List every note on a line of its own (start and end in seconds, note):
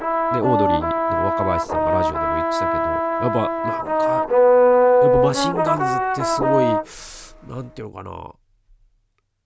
0.00 0.42 E4
0.42 0.81 D4
0.81 1.66 E4
1.72 2.14 D#4
2.14 3.85 E4
3.85 4.28 D#4
4.29 5.33 B3
5.33 5.55 C#4
5.56 5.66 D#4
5.66 5.77 E4
5.79 6.19 F#4
6.19 6.41 E4
6.42 6.85 D#4